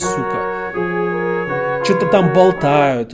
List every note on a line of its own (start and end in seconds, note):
0.00 0.73 F#3
0.00 0.74 F#4
0.00 0.73 A#4
0.00 2.90 C#5
0.73 1.46 F3
0.73 1.10 G#4
0.73 1.47 G#4
1.11 1.47 A#4
1.46 2.19 C#3
1.46 1.81 F#4
1.46 2.20 B4
1.81 2.17 F4
2.19 2.91 F#3
2.19 2.55 F#4
2.19 2.57 A#4
2.58 2.91 E4
2.58 2.91 G#4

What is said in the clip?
сука. Что-то там болтают,